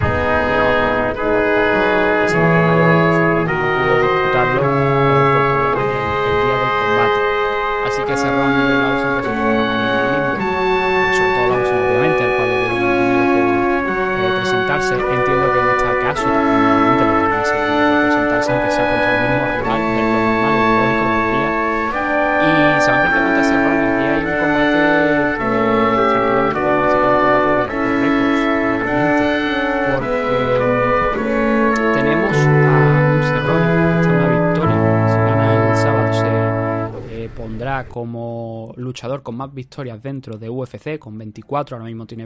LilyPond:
<<
  \new Staff \with { instrumentName = "oboe" } { \time 4/4 \tempo 4 = 52 gis'4 b'4 cis''4 dis''4 | e''4 dis''2 f''4 | fis''4 a''4 gis''2 | fis''4 d''4 e''4 fis''4 |
gis''4 a''2 g''4~ | g''4 fis''4 e''4 d''4 | e''4 fis''4 e''8 d''8 cis''4 | b'2 a'2 | }
  \new Staff \with { instrumentName = "trumpet" } { \time 4/4 dis'4 gis'2 ais'8 c''8 | cis''4 c''2 cis''4~ | cis''2 d''4 cis''4~ | cis''4 b'4 a'2 |
b'4 cis''2 d''4 | a'2~ a'8 g'8 fis'4 | a'2 b'4. a'8~ | a'4 gis'4 e'2 | }
  \new Staff \with { instrumentName = "horn" } { \time 4/4 b4 dis'4 e'4 fis'4 | gis'1 | cis'4 fis'2 f'4 | fis'2 e'4 d'4~ |
d'4 e'2 d'4 | e'4 d'4 cis'4 d'4 | e'4 d'8 cis'8 b4 cis'8 e'8 | fis'8 b8 e'8 d'8 cis'2 | }
  \new Staff \with { instrumentName = "double bass" } { \time 4/4 gis4. fis8 e4 dis4 | cis4 gis2 cis'4 | a8 gis8 fis4 b4 cis'4 | fis4 b4 cis'4 d'4 |
b4 a2 b4 | cis'4 d'4 a4 b4 | cis'4 d'4 gis4 a4 | d4 e4 a,2 | }
>>